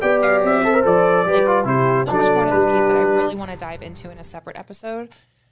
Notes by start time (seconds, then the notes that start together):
0.00 B3 G4 D5 G5
0.21 F5
0.43 C4 E5
0.64 A4 C5
0.73 A#4
0.83 F3 A4 D5
1.25 G3 G4 B4
1.46 F4
1.64 C3 E4 G4 C5
2.10 F#3 D4 A4 D5
2.49 G3 G4 B4